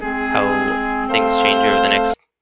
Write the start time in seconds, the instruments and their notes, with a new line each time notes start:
0.00 bassoon G#3, clarinet C4, oboe G#4, flute G#4
1.08 bassoon A3, oboe C5, flute F5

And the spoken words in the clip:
how things change over the next